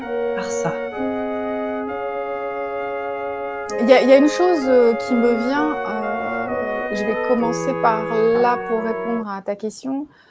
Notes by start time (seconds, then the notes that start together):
0.00 A#3 A#4 C#5 F#5
0.91 C4 G#4 D#5
1.86 C#4 C#5 F5
3.68 G#3 C5 D#5
4.61 C#4 C#5 F5
5.07 B3
5.54 A#3 F#4 F#5
6.02 F5
6.47 B3 D#5
6.91 G#4 B4
7.14 A4
7.39 E3 G#4 C#5
8.33 F#3 F#4 A#4
8.76 E4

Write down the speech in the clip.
par ça? Il y, a une chose euh, qui me vient, euh, je vais commencer par là pour répondre à ta question.